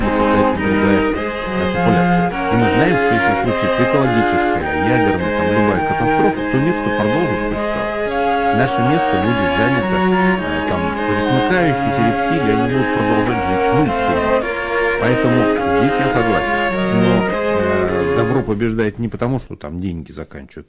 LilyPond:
<<
  \new Staff \with { instrumentName = "flute" } { \time 4/4 \tempo 4 = 104 gis'4 dis''2 f''4 | fis''4 f''4 dis''4 f''4 | g''4 gis''4 g''4 gis''4~ | gis''4 dis''4 f''4 fis''4 |
gis''4 ais''4 gis''4. fis''8 | f''4. fis''8 gis''4 fis''4 | f''8 dis''8 cis''4 dis''4 f''4~ | f''4 dis''2 cis''4 | }
  \new Staff \with { instrumentName = "violin" } { \time 4/4 dis'4 ais'4 c''2 | ais'4 gis'8 ais'8 c''4 f'4 | ais'4 c''4 ais'4 c''4~ | c''2 cis''2~ |
cis''2. c''4 | gis'2. ais'4 | c''4 ais'4. gis'4. | cis''4. c''16 ais'16 c''4 gis'4 | }
  \new Staff \with { instrumentName = "cello" } { \time 4/4 c'4 dis'4 gis'2 | cis'8 dis'8 f'8. fis'16 gis'2 | dis'1~ | dis'4 gis'2 cis'8 dis'8 |
f'4 fis'8 f'8 dis'8 cis'8 dis'4 | cis'2 dis'4 cis'4 | c'4 f'4 dis'4 cis'8 dis'8 | f'4 ais'4 gis'8 fis'8 f'4 | }
  \new Staff \with { instrumentName = "cello" } { \time 4/4 gis4 g4 gis8 fis8 f4 | ais8 c'8 cis'4 c'4 d'4 | dis'4 gis4 dis4 gis4~ | gis2 cis'4 ais4 |
cis'4 fis4 gis2 | cis4 cis'4 c'4 ais4 | a4 ais4 c'4 cis'8 c'8 | ais8 gis8 fis4 gis4 cis4 | }
>>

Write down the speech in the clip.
бы какая-то другая э, популяция. И мы знаем, что если случится экологическая, ядерная, там любая катастрофа, то мир-то продолжит существовать. Наше место будет занято, э, там присмыкающиеся рептилии, они будут продолжать жить, мы исчезнем. Поэтому здесь я согласен. Но э, добро побеждает не потому, что там деньги заканчивают.